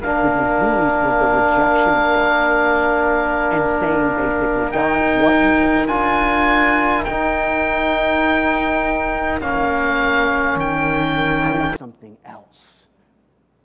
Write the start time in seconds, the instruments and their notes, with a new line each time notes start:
0.00 cello A#3, trombone D4, viola A#4, oboe F5
4.71 trombone D#4, cello D#4, oboe G5
5.87 cello D4, trombone F4, oboe G#5
7.04 trombone D#4, cello D#4, oboe G5
9.40 cello A#3, trombone C#4, oboe F5
10.56 cello D#3, oboe G5